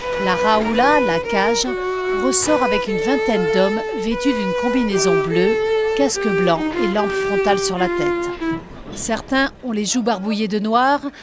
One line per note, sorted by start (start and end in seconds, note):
0.00 0.61 B4
0.63 0.72 A#4
0.72 1.23 B4
1.23 1.64 A#4
1.66 2.45 F#4
2.45 2.86 B4
2.86 4.08 A4
4.10 4.90 B4
4.90 5.29 G4
5.29 6.11 A4
6.14 6.55 G4
6.57 6.73 D#4
6.73 6.94 F4
6.96 7.76 G4
7.76 8.37 F4
8.39 8.60 E4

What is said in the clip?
la Raoula, la cage, ressort avec une vingtaine d'hommes vêtus d'une combinaison bleue, casque blanc et lampe frontale sur la tête. Certains ont les joues barbouillées de noir,